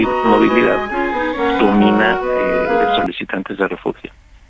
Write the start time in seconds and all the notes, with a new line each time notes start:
0.00 B3 F#4 D#5 A#5
0.22 A#3
0.47 B3 G#5
0.69 G#3
0.89 C#4 F4 G#4
1.11 B3 D#4
1.32 A#3 C#4 C#5 F#5
1.52 G#3 B4
1.78 F#3 F#4 A#4
2.20 B3 B4 D#5
2.64 A#3 G#4 F5
2.87 G#3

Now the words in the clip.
movilidad domina eh, el de solicitantes de refugio.